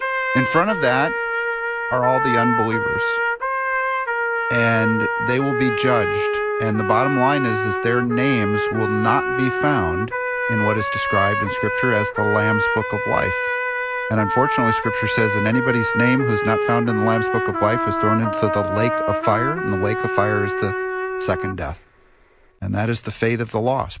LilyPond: \new Staff \with { instrumentName = "trumpet" } { \time 4/4 \tempo 4 = 89 c''4 ais'2 a'4 | ais'4 c''4 ais'2 | gis'2 fis'2 | gis'4 fis'2 b'4 |
cis''4 b'4 ais'4 b'4~ | b'4 a'4 b'4 ais'4 | gis'4 fis'4 e'4 dis'4~ | dis'8 e'8 fis'2. | }